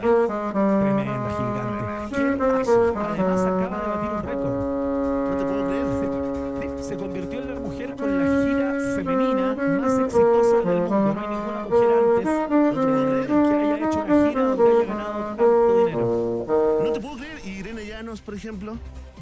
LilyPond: \new Staff \with { instrumentName = "bassoon" } { \time 4/4 \tempo 4 = 113 ais8 gis8 g4 gis2 | cis'8 c'8 ais8 gis8 fis4 gis4 | cis1~ | cis2. cis'4~ |
cis'4 c'4 cis'8 c'8 ais4 | f8 g8 gis4 ais4 dis'8 d'8 | c'4 d'4 dis'8 d'8 c'8 ais8 | gis4 ais4 ais,4 dis4 | }